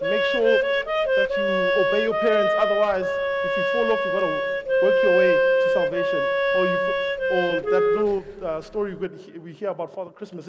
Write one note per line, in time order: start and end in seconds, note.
0.00 0.42 C#5
0.42 0.62 C5
0.62 0.83 C#5
0.85 1.06 D#5
1.06 1.27 C5
1.29 2.10 C#5
2.10 2.94 D#5
2.99 4.66 C#5
4.66 5.92 C5
5.92 7.18 C#5
7.18 7.60 C5
7.63 8.05 G#4